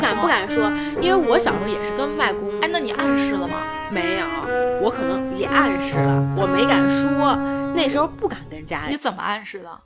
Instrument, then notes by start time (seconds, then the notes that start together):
double bass
0.00 D#4
0.47 D4
1.00 C4
1.21 A#3
1.49 G#3
2.96 C#4
3.46 D#4
3.93 E4
4.43 B3
4.93 C4
5.45 C#4
5.92 C#3
6.42 C#4